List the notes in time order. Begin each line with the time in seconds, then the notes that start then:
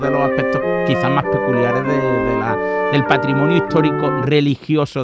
0.00 C4 G4 C5 D#5
0.31 D5
0.60 F3 G#4 D#5
0.92 F4
1.21 G3 D4 B4 D5
1.51 D#4
1.70 F4
1.83 C4 D#4 G4 C5
2.44 F#3 D4 A4 D5
3.05 G3 G4 A#4
3.67 D3 F#4 A4
3.98 C4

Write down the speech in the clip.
de los aspectos quizás más peculiares de, de la, del patrimonio histórico religioso